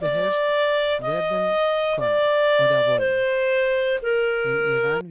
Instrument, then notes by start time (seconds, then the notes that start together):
clarinet
0.00 D5
1.01 D#5
1.99 D5
2.99 C5
4.02 A#4